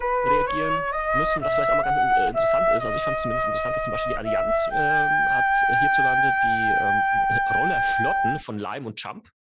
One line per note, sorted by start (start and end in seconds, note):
0.00 0.46 B4
0.46 0.92 C#5
0.92 1.39 D#5
1.40 1.83 E5
1.83 2.30 F#5
2.34 2.78 E5
2.78 4.19 D#5
4.23 4.70 E5
4.70 8.43 G5